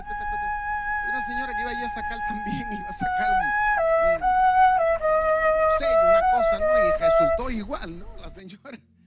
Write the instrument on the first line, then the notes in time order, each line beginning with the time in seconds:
flute
0.00 G#5
3.00 F#5
3.40 G#5
3.77 E5
4.20 F#5
4.78 E5
5.00 D#5
5.81 E5
6.20 F#5
6.38 E5
6.58 D#5
7.00 E5